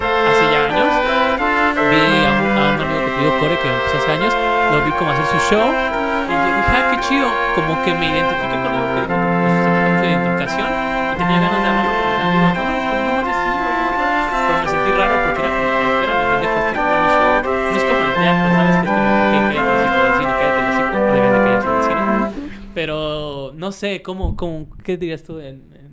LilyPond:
<<
  \new Staff \with { instrumentName = "trumpet" } { \time 4/4 \tempo 4 = 86 f''4 g''4 f''8 e''8 f''4 | e''2 f''4 g''4~ | g''4 f''4 g''2~ | g''4 f''2 g''4 |
a''2 g''4 a''4~ | a''4 g''8 f''8 e''4 f''8 a''8 | g''4 e''4 a''4 g''4 | f''4 e''4 d''4 c''4 | }
  \new Staff \with { instrumentName = "oboe" } { \time 4/4 c''4 b'4 a'8 c''4 b'8 | c''2. cis''4 | c''8 ais'8 gis'4 cis''4 c''4~ | c''8 ais'8 a'2 c''4~ |
c''1 | f''8 e''8 d''4 c''2 | d''4 c''2 b'4 | c''4 g'4. f'8 e'4 | }
  \new Staff \with { instrumentName = "trombone" } { \time 4/4 a'4 d'8 e'8 f'8 a'8 g'4~ | g'2 f'2 | e'4 f'2. | e'4 c'2 e'4 |
f'2 e'4 f'4~ | f'4 g'2 f'8 e'8 | d'4 g'4 f'8 e'8 d'4 | c'2 b4 c'8 e'8 | }
  \new Staff \with { instrumentName = "cello" } { \time 4/4 a4 b8 c'8 d'4 g4 | c'4 ais4 a4 ais4 | c'8 cis'4 c'8 ais4 c'4 | c4 f2 c'4 |
f8 g8 a8 f8 c'4 f'8 e'8 | d'8 c'8 b4 c'4 a4 | b4 c'4 f4 g4 | a8 b8 c'4 g4 a8 g8 | }
>>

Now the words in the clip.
hace ya años. Vi a un, a un amigo que te digo, Core, que empezó hace años, lo vi como hacer su show y yo dije, ah, qué chido. Como que me identifiqué con algo que dijo porque pues se trata mucho de identificación y tenía ganas de hablarlo con mis amigos, ¿no? Es como, no mames, sí, güey, yo me acuerdo. Pero me sentí raro porque era como, Ajá. ah, espérame, pendejo, estoy como en un show. No es Sí. como el teatro, ¿sabes? Que es como, ok, cállate el hocico, o el cine, cállate el hocico, o debían de callarse en el cine. Ujú. Pero no sé, ¿cómo, cómo, qué dirías tú en,